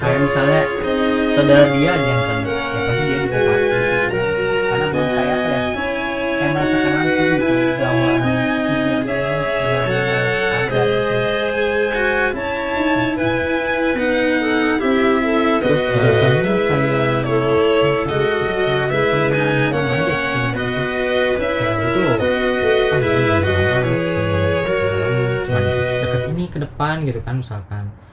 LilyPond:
<<
  \new Staff \with { instrumentName = "violin" } { \time 4/4 \tempo 4 = 73 cis''4 dis''4 f''4 fis''4 | gis''4 ais''4 gis''2 | fis''4 gis''2 e''4 | fis''4 dis''4 gis''4 a''4 |
gis''4 fis''4 e''4 dis''4 | e''4 cis''4 dis''4 e''8 gis''8 | fis''4 dis''4 e''4 dis''4 | e''8 dis''8 cis''2 dis''4 | }
  \new Staff \with { instrumentName = "clarinet" } { \time 4/4 gis'2. ais'4 | b'4 ais'4 dis''4 cis''4~ | cis''8 b'4 cis''8 dis''4 cis''4~ | cis''4 c''2 cis''4 |
b'4. a'8 g'8 a'8 b'4~ | b'4 a'2 b'4 | cis''4 b'4. ais'8 b'4~ | b'2 ais'4 b'4 | }
  \new Staff \with { instrumentName = "cello" } { \time 4/4 f'4 dis'4 cis'4. fis'8~ | fis'8 f'8 fis'2 e'4 | fis'4 e'4 dis'4 gis'4 | a'4 gis'4. fis'8 e'4~ |
e'4 dis'4 e'4 fis'4 | e'2 fis'4 e'8 dis'8 | cis'4 fis'4 e'4 fis'4 | e'8 fis'8 gis'4 fis'2 | }
  \new Staff \with { instrumentName = "tuba" } { \time 4/4 cis'4 c'4 cis'4 ais4 | gis4 fis4 b4 cis'4 | dis'4 e'4 c'4 cis'4 | fis4 gis2 cis'8 dis'8 |
e'4 b4 c'4 b8 a8 | gis4 a4 gis8 fis8 gis4 | ais4 b4 cis'4 b8 a8 | gis8 fis8 e4 fis4 b,4 | }
>>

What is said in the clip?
Kayak misalnya saudara dia aja yang kena. Ya pasti dia juga takut gitu aja. Karena belum kayak apa ya kayak merasakan langsung gitu bahwa si virus ini benar-benar ada gitu. Gitu terus jatuhnya kayak memperhatikan penggunaan helm aja sih sebenarnya itu kayak dia tuh ah saya bodo amat saya nggak mau pakai helm cuman deket ini ke depan gitu kan misalkan.